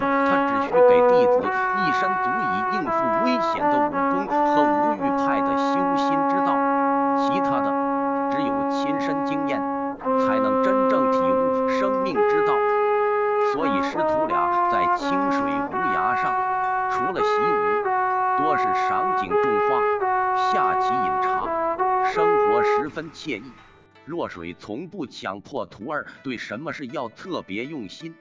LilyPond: \new Staff \with { instrumentName = "trombone" } { \time 4/4 \tempo 4 = 84 cis'4 b4 fis'2 | e'4 d'8 cis'8 d'4 cis'4~ | cis'1~ | cis'2 c'2~ |
c'4 gis'2 cis'8 dis'8 | f'4 cis'4 fis'2 | gis'4 fis'2 gis'4 | fis'2 e'8 fis'8 gis'4 | }